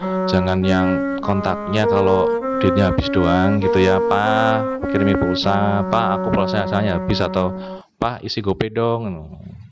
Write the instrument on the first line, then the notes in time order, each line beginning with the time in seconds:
bassoon
0.00 F#3
0.60 C#4
1.22 G#3
1.81 A#3
2.40 C4
2.99 C#4
3.61 A#3
4.21 C4
4.79 C#4
5.41 F#3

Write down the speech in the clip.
Jangan yang kontaknya kalau duitnya habis doang gitu ya pak kirimi pulsa pak aku pulsa saya habis atau Pak isi gope dong.